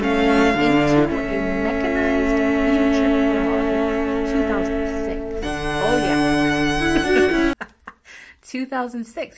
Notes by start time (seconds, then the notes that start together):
0.00 A3 C#4 A4 F5
0.54 D3 D4
1.07 A3 C#4 E5
5.42 D3 D4 F#5
6.80 E4
7.02 D4 F#4
7.30 C#4 E4